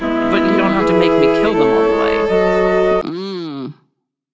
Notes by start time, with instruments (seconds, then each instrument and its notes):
0.00 bassoon G#3, viola B3, violin E4, flute E5
0.74 bassoon E3, viola E4, violin G#4
1.51 bassoon A3, violin A4, flute C#5
1.90 bassoon G#3
2.27 bassoon F#3, viola F#4, flute D#5